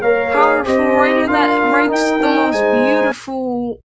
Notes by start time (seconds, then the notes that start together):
0.00 A#3 A#4 C#5 F5
0.34 G#4
0.63 C4 G4 C5 D#5
1.26 D4 F4 A#4 F5
1.87 D#4 G5
2.21 D4
2.35 D#4
2.52 G#3 C5 G#5